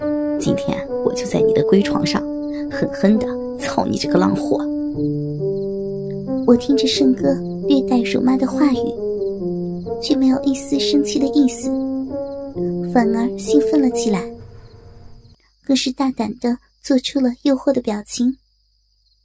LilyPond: \new Staff \with { instrumentName = "tuba" } { \time 4/4 \tempo 4 = 134 d'4 cis'4 b4 a4 | d'2 cis'4 b4 | cis'4 d'2 d4 | g2 c'8 b8 a8 g8 |
f4 g2 c'8 ais8 | gis8 g8 f4 ais8 c'8 cis'4 | gis4 ais4 c'4 cis'4 | f4 g4 a4 ais4 | }